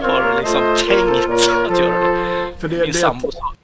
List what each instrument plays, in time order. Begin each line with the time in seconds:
0.00 bassoon C4, oboe F4, clarinet A#4, flute C#5
0.21 bassoon A#3
0.40 bassoon A3, clarinet F4, oboe C5, flute D#5
0.86 bassoon A#3, oboe A#4, flute C#5
1.06 oboe A4, flute C5
1.25 bassoon A#2, oboe A#4, flute C#5
1.68 bassoon F3, oboe A4, flute C5